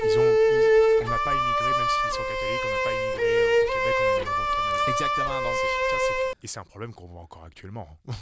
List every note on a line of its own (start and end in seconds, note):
0.00 1.05 A4
1.06 2.11 D5
2.11 3.17 C5
3.17 3.68 A#4
3.68 4.21 C5
4.25 5.28 D5
5.28 6.33 C5